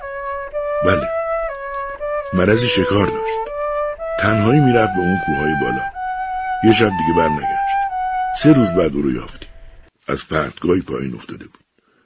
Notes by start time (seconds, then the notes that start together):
0.00 C#5
0.52 D5
1.00 E5
1.48 C#5
1.99 D5
2.21 C#5
2.51 B4
2.98 A4
3.45 D5
3.97 E5
4.46 F#5
4.93 G5
5.92 F#5
6.89 A5
7.41 G5
7.88 F#5
8.39 E5